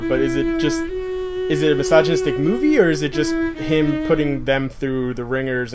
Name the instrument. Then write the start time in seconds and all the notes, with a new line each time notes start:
viola
0.00 E4
0.88 F#4
3.12 E4
3.54 D#4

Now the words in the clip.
But is it just is it a misogynistic movie or is it just him putting them through the ringers